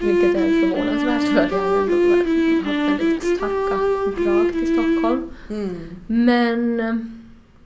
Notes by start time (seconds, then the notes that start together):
0.00 F4
0.36 E4
0.75 D4
1.50 G4
1.87 F4
2.25 E4
2.64 D4
2.99 E4
3.22 F4
3.38 G4
4.16 F4
4.53 E4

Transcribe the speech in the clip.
Vilket är förvånansvärt för att jag har ju ändå haft väldigt starka drag till Stockholm. Mm. Men